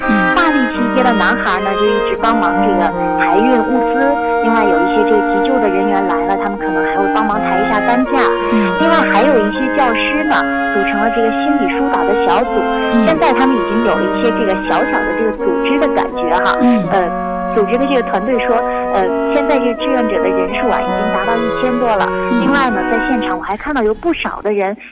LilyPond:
<<
  \new Staff \with { instrumentName = "flute" } { \time 4/4 \tempo 4 = 82 dis''2. f''4 | g''4 f''2.~ | f''4 g''4 f''8 dis''8 cis''4 | dis''4 c''4 f''2 |
fis''4 f''8 dis''8 cis''4 dis''4 | b'4 cis''4 dis''4 cis''4~ | cis''4 dis''4 e''4 dis''4 | e''8 dis''8 cis''2 b'4 | }
  \new Staff \with { instrumentName = "oboe" } { \time 4/4 g'8 gis'8 ais'4 c''4 ais'4~ | ais'1~ | ais'2 gis'4 ais'4~ | ais'4 gis'2. |
ais'4 c''4 ais'2 | gis'4 fis'2.~ | fis'1 | b'2 ais'4 fis'4 | }
  \new Staff \with { instrumentName = "clarinet" } { \time 4/4 dis'2 gis'4 d'4 | dis'2 d'2~ | d'4 dis'8 d'8 c'4 f'4 | dis'2 cis'2~ |
cis'4 c'4 f'4 dis'4~ | dis'4 cis'4 b4 ais4~ | ais4 b4 cis'4 dis'8 cis'8 | b4 gis'4 fis'8 e'8 dis'4 | }
  \new Staff \with { instrumentName = "bassoon" } { \time 4/4 c'4 g4 gis8 ais8 gis8 g8 | f8 dis8 ais2.~ | ais4 dis4 f4 ais8 gis8 | g4 gis4 cis4 cis'4 |
ais4 a4 ais8 gis8 g4 | gis4 ais4 b4 fis4~ | fis4 b4 ais4 b8 ais8 | gis8 fis8 e4 fis4 b,4 | }
>>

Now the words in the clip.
嗯大力气一些的男孩呢，就一直帮忙这个抬运物资。另外有一些这个急救的人员来了，他们可能还会帮忙抬一下担架。嗯另外还有一些教师呢，组成了这个心理疏导的小组。嗯现在他们已经有了一些这个小小的这个组织的感觉哈。嗯呃。组织的这个团队说，呃，现在这个志愿者的人数啊，已经达到一千多了。嗯另外呢，在现场我还看到有不少的人